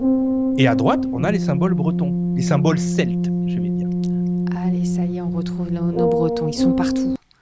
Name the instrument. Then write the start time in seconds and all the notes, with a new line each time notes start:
tuba
0.00 C4
1.16 F3
5.96 A#3
6.57 C4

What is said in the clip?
Et à droite, on a les symboles bretons, les symboles celtes, je vais dire. Allez, ça y est, on retrouve nos bretons, ils sont partout.